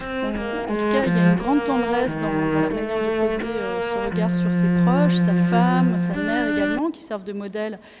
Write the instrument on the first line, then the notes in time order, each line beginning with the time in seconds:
cello
0.00 C4
0.36 A#3
0.68 G#3
1.05 F3
1.38 A#3
2.06 D#3
2.71 A3
3.42 A#3
4.11 F3
6.14 D4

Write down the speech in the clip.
En tout cas, il y a une grande tendresse dans, la manière de poser euh, ce regard sur ses proches, sa femme, sa mère également, qui servent de modèle,